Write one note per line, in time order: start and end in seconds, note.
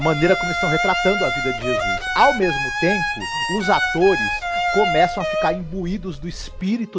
0.00 1.60 F5
1.61 1.79 D#5
1.79 1.99 F5
2.01 2.41 F#5
2.41 3.20 G#5
3.20 3.59 A#5
3.59 3.99 F#5
4.01 4.41 G#5
4.41 5.19 F5
5.19 5.59 D#5